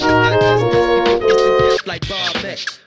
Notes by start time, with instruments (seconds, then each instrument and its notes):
0.00 tuba D#4, horn D#4 F#4, oboe A#4
0.30 horn G#4, oboe C5
0.57 tuba A#3, horn F4 A#4, oboe C#5
1.20 tuba A3, horn F#4 C5, oboe D#5